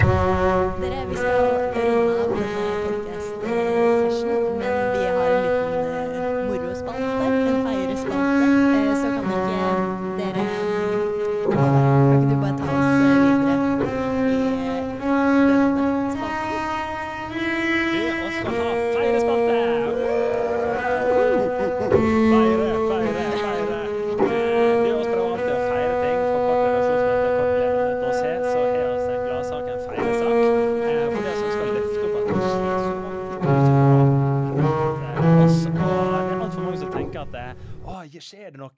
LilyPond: \new Staff \with { instrumentName = "double bass" } { \time 4/4 \tempo 4 = 52 fis4 b8 ais8 gis4 ais4 | b2 c'4 cis'4 | fis4 gis4 cis4 cis'4 | c'4 cis'4 dis'4 e'4 |
ais2 b4 a4 | gis4 ais4 b2~ | b2 ais4 gis4 | fis4 cis4 dis8 e8 fis4 | }